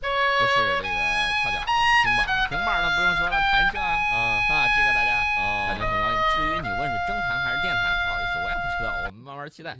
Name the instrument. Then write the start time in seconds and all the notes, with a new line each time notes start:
oboe
0.02 C#5
0.83 G#5
1.66 A#5
2.05 G#5
2.27 F#5
2.51 F5
3.30 G5
3.74 G#5
5.80 D#5
6.63 F5